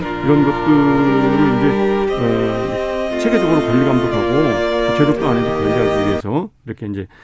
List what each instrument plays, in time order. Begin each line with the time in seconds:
0.00 cello A#2, viola D4, violin F4 A#4
1.05 cello G3, violin G4
2.08 cello C4, viola C4, violin D#5
3.10 cello A3, violin F4
4.11 cello A#3, viola A#3, violin D5
5.17 cello D#3, violin G4 D#5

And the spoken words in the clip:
이런 것들을 이제 어 이제 체계적으로 관리 감독하고 그 제도권 안에서 관리하기 위해서 이렇게 이제